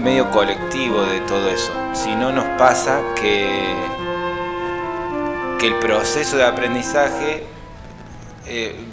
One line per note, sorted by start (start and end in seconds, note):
0.00 0.57 G3
0.00 0.29 D4
0.00 0.54 A#4
0.00 0.28 F5
0.28 0.56 E4
0.28 0.56 G5
0.54 0.85 F3
0.54 1.68 F4
0.54 0.82 G#4
0.54 1.70 G#5
0.85 1.13 G3
0.85 1.14 A#4
1.15 1.40 G#3
1.15 1.98 C5
1.40 1.69 A#3
1.68 2.26 C4
1.68 2.25 E4
1.68 2.27 G5
1.98 2.27 A#4
2.25 2.53 C#4
2.25 3.39 F4
2.25 2.82 G#4
2.25 2.84 F5
2.53 2.81 C4
2.82 3.39 A#3
2.82 3.39 C#5
2.82 3.97 G5
3.39 3.95 C4
3.39 3.95 E4
3.39 5.09 C5
3.95 4.53 F3
3.95 6.78 F4
3.95 5.67 A5
4.57 4.79 F4
4.79 5.07 E4
5.09 5.38 D4
5.09 6.23 D5
5.40 5.67 C4
5.67 6.23 A#3
5.67 7.38 G5
6.23 7.36 C4
6.23 7.08 C5
6.80 7.36 E4
7.09 7.37 A#4